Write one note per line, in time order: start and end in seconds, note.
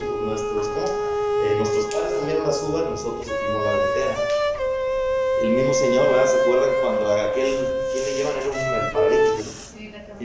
0.00 3.24 G#4
3.27 4.15 C#5
4.15 4.58 D5
4.58 8.49 C5
8.53 8.94 E5
8.94 9.38 A4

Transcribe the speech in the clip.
nuestros. Eh, nuestros padres comieron las uvas, nosotros sufrimos la dentera. El mismo Señor, ¿verdad? ¿Se acuerdan cuando aquel, ¿quién le llevan? Era un el paralítico, ¿no?